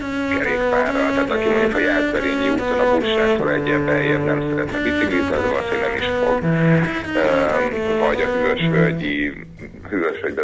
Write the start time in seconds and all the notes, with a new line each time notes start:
0.00 C#4
0.44 B3
0.86 C#4
1.28 A3
1.72 D4
2.18 C#4
2.58 B3
3.01 A3
3.39 D3
4.72 D4
5.11 C#4
5.36 B3
5.55 A#3
5.99 B3
6.42 E3
6.85 E4
7.04 D#4
7.28 C#4
7.50 B3
7.71 A3
8.14 B3
8.59 E3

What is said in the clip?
kerékpárral. Tehát aki mondjuk a Jászberényi úton a buszsástól egyel beljebb nem szeretne biciklizni, az valószínűleg nem is fog. Vagy a hűvösvölgyi, hűvösvölgybe